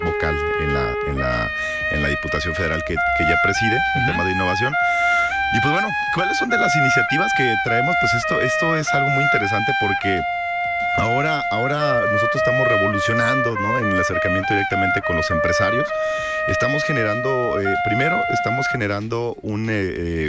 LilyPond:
\new Staff \with { instrumentName = "trumpet" } { \time 4/4 \tempo 4 = 102 gis'2 dis''2~ | dis''4 f''4 g''4 gis''4 | f''4 g''4 gis''8 g''8 f''4 | g''4 f''4 dis''4 f''4 |
g''4 f''2. | d''4 dis''4 d''4 c''8 d''8 | dis''8 g''8 f''8 dis''8 d''4 dis''4~ | dis''2 f''2 | }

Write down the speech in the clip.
vocal en la, en la, en la Diputación Federal que, que ya preside el tema de innovación. Y pues bueno, ¿cuáles son de las iniciativas que traemos? Pues esto, esto es algo muy interesante porque Ahora, ahora nosotros estamos revolucionando ¿no? en el acercamiento directamente con los empresarios. Estamos generando, eh, primero, estamos generando un, eh,